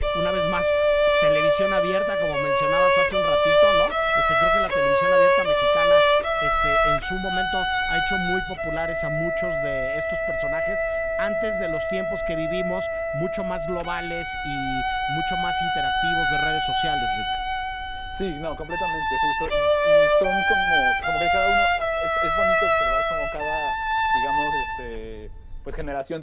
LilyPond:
\new Staff \with { instrumentName = "violin" } { \time 4/4 \tempo 4 = 77 d''2. cis''4 | d''4 e''4 cis''4 d''4 | e''4 fis''2 e''4~ | e''1~ |
e''4.~ e''16 fis''2~ fis''16~ | fis''1 | a''4 d''4 g''4 f''4 | e''2 a''2 | }